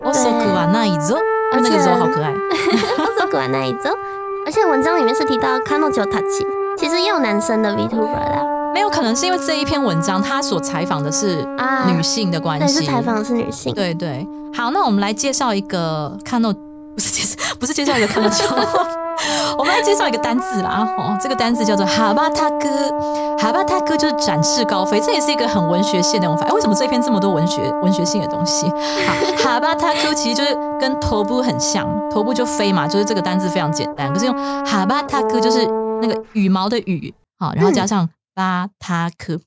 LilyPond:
\new Staff \with { instrumentName = "trombone" } { \time 4/4 \tempo 4 = 53 d'4 a'4 g'2 | a'4 g'4 e'4 d'4 | cis'1 | d'1 |
e'4 d'4 fis'4 d'4~ | d'1~ | d'1~ | d'2 cis'4 a4 | }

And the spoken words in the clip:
o s o k u wa nai zo，而那个 zo 且好可爱，这个那一周，而且文章里面是提到 Kano j o Tachi，其实也有男生的 VTuber 啦。没有可能是因为这一篇文章他所采访的是啊女性的关对，系，是采访的是女性。对对，好，那我们来介绍一个看到不是介绍不是介绍一个看到我们来介绍一个单字啦。哦，这个单字叫做哈巴塔哥，哈巴塔哥就是展翅高飞，这也是一个很文学性的用法。哎，为什么这篇这么多文学文学性的东西？好，哈巴塔哥其实就是跟头部很像，头部就飞嘛，就是这个单字非常简单。可是用哈巴塔哥就是那个羽毛的羽，好，然后加上巴塔科。